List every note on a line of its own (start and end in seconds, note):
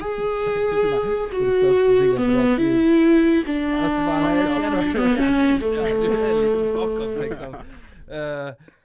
0.00 1.29 G#4
1.32 2.16 F#4
2.16 2.57 B3
2.57 3.44 E4
3.46 4.96 D4
4.96 5.16 B3
5.16 5.60 C#4
5.61 7.33 A3